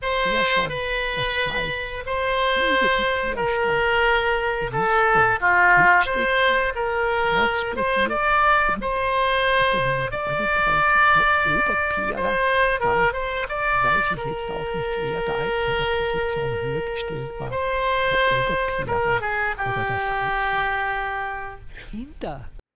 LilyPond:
\new Staff \with { instrumentName = "oboe" } { \time 4/4 \tempo 4 = 89 c''4 b'2 c''4~ | c''4 ais'2 a'4 | f'4 c''4 ais'4. c''8 | d''4 c''2 d''4~ |
d''2 c''4 ais'8 c''8 | d''4 ais'2.~ | ais'2 c''2 | ais'8 gis'8 g'2. | }